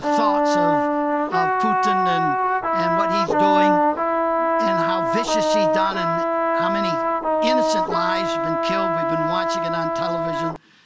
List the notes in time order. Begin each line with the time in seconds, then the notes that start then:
0.02 D4
1.31 F#4
2.63 E4
3.31 D4
3.96 E4
5.26 D#4
5.93 E4
7.22 D#4
7.90 E4